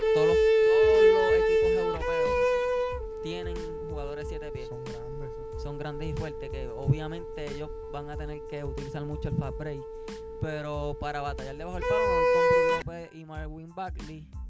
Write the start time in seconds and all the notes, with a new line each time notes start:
0.00 A4
2.00 B4
2.98 A4
11.82 B4